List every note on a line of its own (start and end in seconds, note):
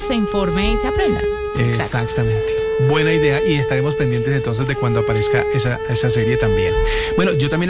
0.00 1.89 G#4
1.91 4.72 A4
4.72 5.67 G#4
5.72 7.63 A4